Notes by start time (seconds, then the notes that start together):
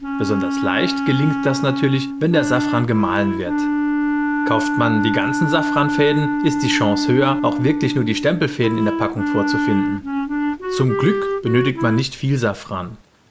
0.00 C#4
2.29 D4
2.87 E4
3.43 D4
8.59 E4
9.14 D4
10.01 C#4
10.26 D4
10.59 F#4
10.85 G4
11.42 F#4
11.73 E4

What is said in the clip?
Besonders leicht gelingt das natürlich, wenn der Safran gemahlen wird. Kauft man die ganzen Safranfäden, ist die Chance höher, auch wirklich nur die Stempelfäden in der Packung vorzufinden. Zum Glück benötigt man nicht viel Safran.